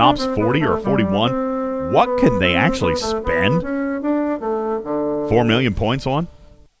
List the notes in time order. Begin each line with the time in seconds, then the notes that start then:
0.00 D4
0.17 C4
0.39 B3
0.59 A3
0.83 G3
1.22 C4
2.03 B3
2.42 C4
2.79 B3
3.00 A3
3.23 B3
3.61 C#4
4.01 D4
4.40 A3
4.84 D3